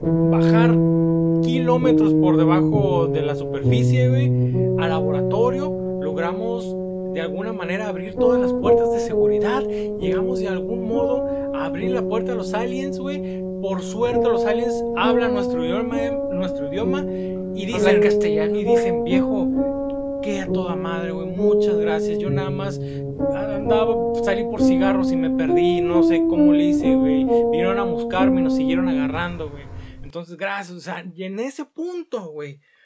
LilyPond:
\new Staff \with { instrumentName = "tuba" } { \time 4/4 \tempo 4 = 66 e2 dis4 cis4 | b,4 fis2.~ | fis4 b8 ais8 gis4 fis4 | cis'4 fis2~ fis8 ais8~ |
ais8 b4 cis'4 fis4 gis8~ | gis8 ais8 c'8 cis'4 fis4 gis8~ | gis8 cis4 cis'8 ais4 c'4 | f'8 e'8 d'8 c'8 ais4 c'4 | }